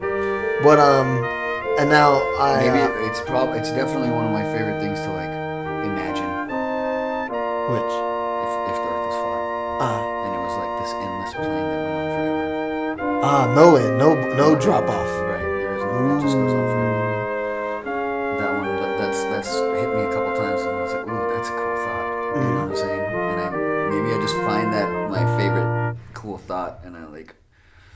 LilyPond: <<
  \new Staff \with { instrumentName = "trumpet" } { \time 4/4 \tempo 4 = 74 d''4. dis''8 f''4 d''4 | g''1 | a''4 ais''2.~ | ais''2 g''2 |
f''4 dis''4 d''2 | c''2 f''4 g''4 | f''2 d''2 | dis''4 d''8 c''4. ais'4 | }
  \new Staff \with { instrumentName = "horn" } { \time 4/4 ais'2 c''4 ais'4~ | ais'1 | c''4 d''2.~ | d''2 ais'2 |
b'4 c''2 b'4 | c''2 gis'4 ais'4 | c''2 ais'2~ | ais'8 a'8 ais'4. a'8 f'4 | }
  \new Staff \with { instrumentName = "trombone" } { \time 4/4 g'4 f'2. | dis'2. g'8 f'8 | dis'4 f'2.~ | f'2 dis'2 |
f'4 g'4 gis'4 g'8 f'8 | dis'2 cis'2 | c'2 f'2 | dis'8 f'8 g'4 f'8. dis'16 d'4 | }
  \new Staff \with { instrumentName = "tuba" } { \time 4/4 g8 a8 ais4 a4 ais4 | dis2. dis'8 d'8 | c'4 ais2.~ | ais2 dis4 dis'4 |
d'4 c'4 f4 g4 | gis2 cis'4 g4 | a2 ais4. d'8 | g8 f8 dis4 f4 ais,4 | }
>>